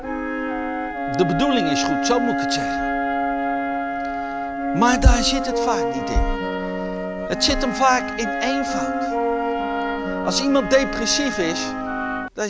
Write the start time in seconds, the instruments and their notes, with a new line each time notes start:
0.00 bassoon C4, clarinet D#4, oboe G#4, flute G#5
0.48 flute F#5
0.92 bassoon C#4, clarinet C#4, flute F5
2.74 bassoon C#3
4.56 bassoon C#4
5.03 bassoon C4
5.48 bassoon A#3, oboe A#4
5.95 bassoon G#3
6.38 bassoon F#3, flute D#5
7.29 bassoon G#3, clarinet C4, oboe G#4
8.19 clarinet C#4, bassoon C#4, flute F5
8.66 bassoon C4
9.09 bassoon A#3, oboe A#4
9.58 bassoon G#3
9.98 bassoon F#3, flute D#5
10.47 bassoon G#3, oboe G#4
11.36 bassoon G#2, clarinet C4
11.85 oboe F#4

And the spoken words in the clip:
de bedoeling is goed, zo moet ik het zeggen. Maar daar zit het vaak niet in. Het zit hem vaak in eenvoud. Als iemand depressief is, dan